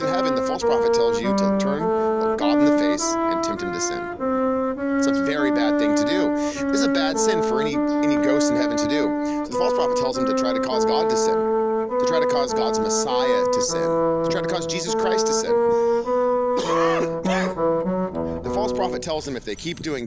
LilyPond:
\new Staff \with { instrumentName = "bassoon" } { \time 4/4 \tempo 4 = 101 c'4 ais4 g4 a4 | d'4 e'4 f'4 c'4 | cis'4 d'2 cis'4 | a4 d'2. |
b4 c'4 a2 | b4 a4 b4 e4~ | e4 a4 ais4 b4 | e4 fis8 e8 fis8 e,8 b,4 | }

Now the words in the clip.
in heaven, the false prophet tells you to turn God in the face and tempt him to sin. It's a very bad thing to do. This is a bad sin for any any ghost in heaven to do. So the false prophet tells him to try to cause God to sin, to try to cause God's Messiah to sin, to try to cause Jesus Christ to sin. the false prophet tells them if they keep doing